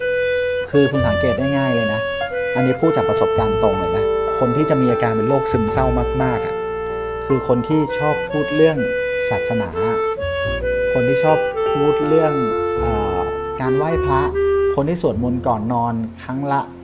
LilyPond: \new Staff \with { instrumentName = "clarinet" } { \time 4/4 \tempo 4 = 130 b'4. cis''8 d''4 cis''4~ | cis''4 b'4 a'2~ | a'1~ | a'1~ |
a'4 b'4 cis''4 b'4~ | b'4 a'4 cis''4 b'4~ | b'4 a'2.~ | a'4. g'8 fis'4 g'4 | }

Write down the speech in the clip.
คือคุณสังเกตได้ง่ายเลยนะอันนี้พูดจากประสบการณ์ตรงเลยนะคนที่จะมีอาการเป็นโรคซึมเศร้ามากๆอะคือคนที่ชอบพูดเรื่องศาสนาคนที่ชอบพูดเรื่องอการไหว้พระคนที่สวดมนต์ก่อนนอนครั้งละ